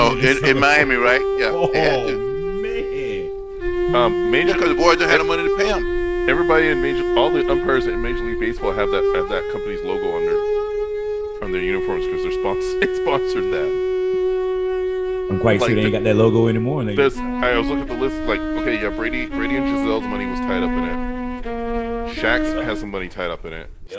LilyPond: \new Staff \with { instrumentName = "viola" } { \time 4/4 \tempo 4 = 84 g'1~ | g'4 f'2 g'4 | f'1 | g'4 gis'2. |
fis'1~ | fis'1 | b8 cis'8 dis'2 cis'4 | b2 ais4 dis'4 | }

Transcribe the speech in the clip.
Oh, in, in, Miami, right? Yeah. Oh man. Um, major because the boys don't have the money to pay them. Everybody in major, all the umpires in Major League Baseball have that have that company's logo on their on their uniforms because they're sponsors. It sponsored mm-hmm. that. I'm quite like sure they the, ain't got that logo anymore. There's, I was looking at the list, like, okay, yeah, Brady, Brady and Gisele's money was tied up in it. Shaq yep. has some money tied up in it. Yep.